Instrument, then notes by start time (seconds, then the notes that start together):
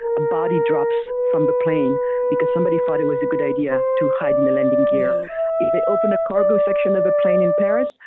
horn
0.00 A#4
1.06 B4
3.68 C5
4.20 D5
5.28 E5
6.33 D5